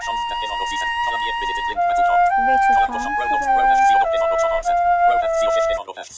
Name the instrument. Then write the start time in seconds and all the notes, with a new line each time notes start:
flute
0.00 A#5
1.75 F5
2.29 G5
2.91 G#5
3.47 G5
4.03 E5
4.64 F5
5.21 E5